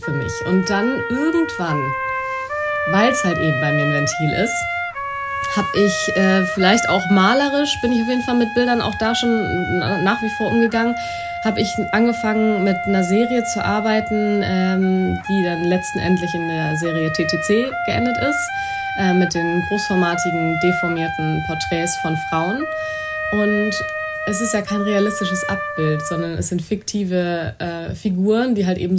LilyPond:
\new Staff \with { instrumentName = "trumpet" } { \time 4/4 \tempo 4 = 73 ais'2 c''4 d''4 | dis''4 f''4 cis''4 dis''4 | f''8 fis''8 gis''2 fis''4 | gis''4 f''2.~ |
f''2 fis''8 gis''4.~ | gis''8 dis''4 f''4 g''4 gis''8~ | gis''8 f''4 g''2 dis''8~ | dis''2 d''2 | }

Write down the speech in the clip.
für mich. Und dann irgendwann, weil es halt eben bei mir ein Ventil ist, habe ich äh, vielleicht auch malerisch, bin ich auf jeden Fall mit Bildern auch da schon nach wie vor umgegangen, habe ich angefangen mit einer Serie zu arbeiten, ähm, die dann letztendlich in der Serie TTC geendet ist, äh, mit den großformatigen, deformierten Porträts von Frauen. Und es ist ja kein realistisches Abbild, sondern es sind fiktive äh, Figuren, die halt eben